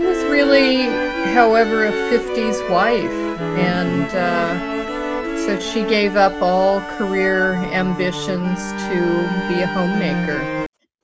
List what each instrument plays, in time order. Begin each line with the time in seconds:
0.00 cello C4, viola E4, violin A4 E5
0.40 violin F#5
0.73 cello B3, viola D4, violin B4 G5
1.11 cello C#4, viola E4
1.49 cello D4, viola F#4, violin A4 F#5
1.88 cello C#4
2.23 cello B3, violin B4 D5
2.61 cello A3
2.99 cello G#3, viola E4, violin E5
3.36 cello E3, viola D4, violin G#4
3.70 cello A3, viola C#4, violin A4
4.10 cello G#3, viola B3
4.47 cello A3, viola C#4
4.86 cello B3, viola D4
5.23 cello C#4, viola E4
5.60 cello A3, viola C#4
5.99 cello D4, viola D4, violin F#5
7.50 cello D3
8.41 cello G3, violin A#4 G5
9.91 cello F3, viola D#4
10.31 cello D#3, violin C5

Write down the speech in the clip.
was really, however, a 50s wife. And mm-hmm. uh, so she gave up all career ambitions to be a homemaker.